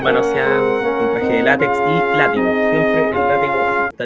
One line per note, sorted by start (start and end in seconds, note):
0.00 0.42 A#3
0.00 0.42 C#4
0.00 1.56 A#4
0.00 1.58 F#5
0.42 0.80 G#3
0.42 0.81 C4
0.80 1.19 A#3
0.80 1.19 C#4
1.19 1.56 C4
1.19 1.58 D#4
1.56 2.34 C#4
1.56 2.35 F4
1.56 3.89 G#4
1.56 2.35 F5
2.34 3.12 C4
2.34 3.12 D#4
2.34 3.13 D#5
3.12 3.91 C#4
3.12 3.90 F4
3.12 3.91 F5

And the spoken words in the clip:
manoseamos con traje de látex y látigo. Siempre el látigo está